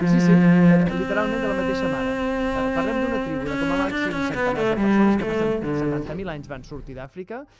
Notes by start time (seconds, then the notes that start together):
0.00 F3
0.89 C4
3.46 C#4
3.90 D4
4.11 C#4
4.34 B3
4.56 A3
4.76 G3
5.21 A3
5.62 D3